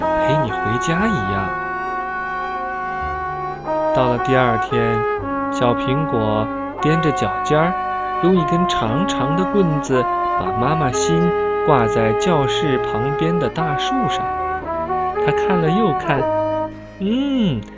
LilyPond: \new Staff \with { instrumentName = "trombone" } { \time 4/4 \tempo 4 = 115 dis'4 fis'2.~ | fis'2. dis'4 | fis'4 gis'4 cis'2~ | cis'4 fis'2. |
f'4 cis'2 f'4 | fis'4 gis'2.~ | gis'2 fis'2 | e'8 fis'8 gis'4 fis'8. e'16 dis'4 | }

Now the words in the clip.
陪你回家一样。到了第二天，小苹果踮着脚尖儿，用一根长长的棍子把妈妈心挂在教室旁边的大树上。他看了又看，嗯，